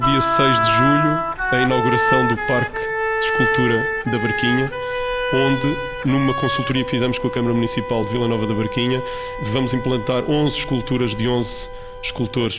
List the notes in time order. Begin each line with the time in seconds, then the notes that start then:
0.00 E4
1.37 F#4
1.69 A4
2.36 G#4
2.73 A4
4.04 G#4
4.70 B4
6.07 C#5
6.74 B4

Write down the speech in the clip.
dia 6 de julho a inauguração do Parque de Escultura da Barquinha, onde, numa consultoria que fizemos com a Câmara Municipal de Vila Nova da Barquinha, vamos implantar 11 esculturas de 11 escultores